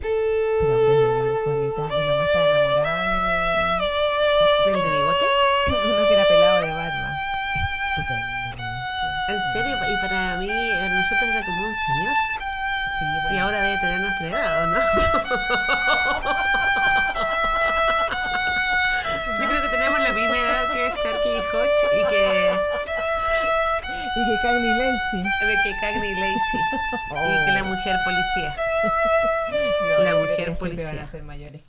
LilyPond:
\new Staff \with { instrumentName = "violin" } { \time 4/4 \tempo 4 = 63 a'2 d''4 e''4 | d''4 cis''4 d''4 g''4~ | g''4 fis''2 g''4 | a''4 g''2 e''4 |
fis''4 g''4 e''4 fis''4 | e''2 d''2 | e''4 fis''4. g''8 a''4~ | a''8 g''8 fis''4 e''4 d''4 | }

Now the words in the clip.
Pero hombres de blanco, Anita. Mi mamá estaba enamorada del. ¿Del de bigote? Uno que era pelado de barba. Estupendo, me decía. ¿En serio? Y para mí, para nosotros era como un señor. Sí, bueno. Y ahora debe tener nuestra edad, ¿o no? Yo creo que tenemos la misma edad que Starkey y Hodge y que Y que Cagney Lacey. de que Cagney y Lacey y que la mujer policía. No, La yo creo mujer que policía. van a ser mayores.